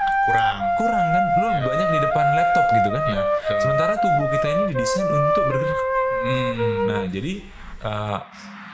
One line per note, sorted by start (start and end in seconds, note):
0.00 0.52 G5
0.58 1.60 F5
1.60 2.10 D#5
2.10 2.88 F5
2.88 3.14 D#5
3.14 3.40 D5
3.43 3.95 D#5
3.95 4.19 F5
4.19 4.43 D#5
4.43 4.69 D5
4.73 4.98 C5
4.98 5.50 D5
5.50 6.55 C5
6.56 7.08 A#4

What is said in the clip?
kurang. kurang kan. Lu banyak di depan laptop gitu kan. Iya, Nah, betul. sementara tubuh kita ini didesain untuk bergerak. Hmm. Nah, jadi eh,